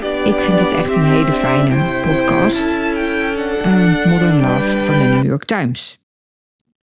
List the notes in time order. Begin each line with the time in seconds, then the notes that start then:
0.00 B3 D4 G4 D5
0.84 C4 E5
1.30 D4
1.68 C3 E4 C5 G5
2.52 C#4 A4 A5
2.94 G5
3.36 D4 F#5
3.59 D4
4.39 G3 B4 G5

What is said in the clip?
ik vind het echt een hele fijne podcast. Uh, Modern Love van de New York Times.